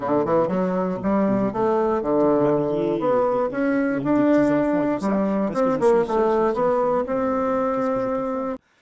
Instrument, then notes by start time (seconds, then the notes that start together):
bassoon
0.00 D3
0.25 E3
0.48 F#3
1.02 G3
1.52 A3
2.02 D3
2.99 B3
3.51 C#4
4.04 D4
5.01 G3
5.53 C4
5.79 A#3
6.07 A3
6.53 B3
7.06 C4